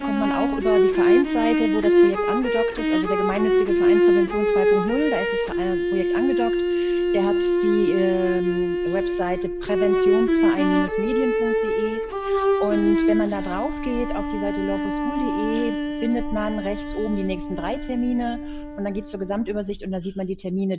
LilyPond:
\new Staff \with { instrumentName = "viola" } { \time 4/4 \tempo 4 = 98 cis'4 fis'8 f'8 dis'4 f'8 gis'8 | ais'8 dis'8 gis'8 fis'8 f'4 gis'4 | ais'4 f'2.~ | f'2.~ f'8. fis'16~ |
fis'8. e'8 d'8 a'2 g'16~ | g'8. e'4 d'2~ d'16~ | d'1~ | d'1 | }